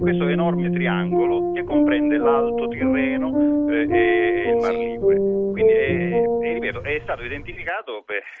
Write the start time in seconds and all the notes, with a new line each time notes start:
0.00 F3
1.11 F4
1.71 D4
2.20 A#3
2.80 C4
3.33 D4
3.90 F4
4.44 A#3
5.01 G3
5.58 A3
5.88 F3
6.11 A#3